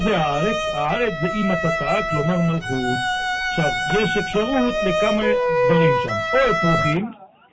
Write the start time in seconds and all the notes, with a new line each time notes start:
0.00 D#5
0.89 E5
2.60 F#5
4.33 D#5
5.21 B4
6.08 E5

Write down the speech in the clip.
זה הארץ? הארץ זה אם מטאטאה, כלומר מלכות. עכשיו, יש אפשרות לכמה דברים שם, או אפרוחים